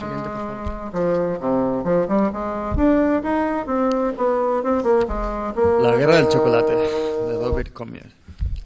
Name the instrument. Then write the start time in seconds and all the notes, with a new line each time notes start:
bassoon
0.00 G#3
0.93 F3
1.40 C3
1.84 F3
2.07 G3
2.32 G#3
2.76 D4
3.22 D#4
3.66 C4
4.17 B3
4.63 C4
4.83 A#3
5.07 G#3
5.55 A#3
6.02 D#3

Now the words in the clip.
Siguiente, por favor. La guerra del chocolate, de Robert Comier.